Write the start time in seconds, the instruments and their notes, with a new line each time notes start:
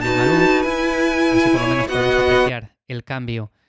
0.00 cello D#4, viola F#4, violin B4 A5
0.62 viola E4, cello E4, violin G#5
1.56 violin C#5
1.88 cello B3, viola F#4, violin D#5 F#5